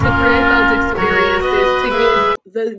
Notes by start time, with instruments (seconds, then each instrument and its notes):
0.00 double bass A#3, clarinet C#4, oboe F4 A#4
0.95 double bass F#3, clarinet F#4, oboe A#4 C#5
1.40 double bass B3, oboe B4 D#5
1.89 double bass A#3, clarinet G#4, oboe E5
2.15 double bass G#3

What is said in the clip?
to create those experiences to give the,